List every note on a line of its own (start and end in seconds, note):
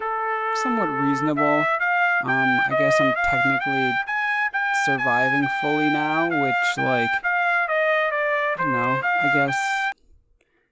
0.00 1.34 A4
1.36 1.79 E5
1.79 2.24 F5
2.27 2.70 G5
2.70 3.15 D#5
3.15 3.60 F5
3.60 4.05 G5
4.06 4.51 G#5
4.52 4.97 G5
4.97 5.42 G#5
5.42 6.30 G5
6.30 6.75 F5
6.76 7.21 G5
7.23 7.68 F5
7.68 8.11 D#5
8.11 8.56 D5
8.58 9.02 C5
9.02 9.47 F5
9.47 9.92 G5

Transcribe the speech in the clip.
somewhat reasonable. Um, I guess I'm technically surviving fully now, which like I don't know. I guess